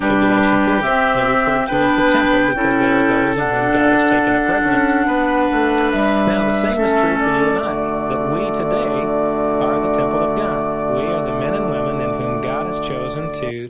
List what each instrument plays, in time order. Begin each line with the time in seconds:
0.00 bassoon G3, clarinet D4, oboe G4, flute B4
0.82 bassoon C4, clarinet C4, flute E5
1.66 bassoon B3, clarinet D4, oboe B4, flute G5
2.54 bassoon C#4, clarinet E4, oboe A4
3.36 bassoon D4, clarinet D4, flute F#5
4.63 bassoon C#4
5.06 bassoon B3, oboe B4
5.51 bassoon A3
5.91 bassoon G3, flute E5
6.76 bassoon A3, clarinet C#4, oboe A4
7.19 flute D5
7.60 bassoon D3, clarinet A3, oboe F#4